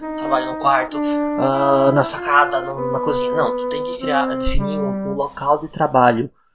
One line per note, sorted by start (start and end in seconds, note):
0.00 0.91 D#4
0.91 1.51 D4
1.51 2.12 E4
2.14 2.75 F4
2.75 3.97 B3
3.99 4.57 C4
4.57 5.18 G3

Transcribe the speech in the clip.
trabalho no quarto, ah, na sacada, no- na cozinha. Não, tu tem que criar, definir um, um local de trabalho.